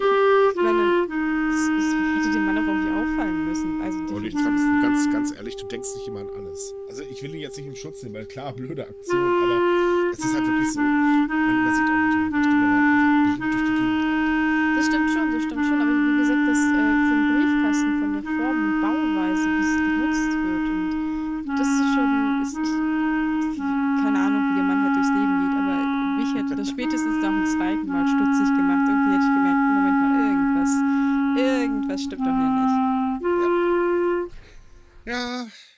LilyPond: \new Staff \with { instrumentName = "clarinet" } { \time 4/4 \tempo 4 = 56 g'8 f'8 dis'2. | d'4 g'2.~ | g'8 f'4 dis'8 d'8 dis'4 d'8~ | d'8 dis'2 d'4.~ |
d'4 dis'2. | cis'4 dis'4 cis'2~ | cis'4 dis'4 cis'2~ | cis'2 c'4 f'4 | }